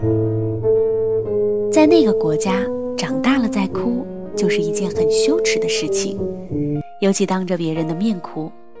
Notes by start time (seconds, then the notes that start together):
0.00 A2
0.62 A3
1.24 G#3
1.85 A3
2.46 B3
3.08 C4
3.71 F#3
4.32 G#3
4.94 A3
5.86 G3
6.17 F#3
6.51 D3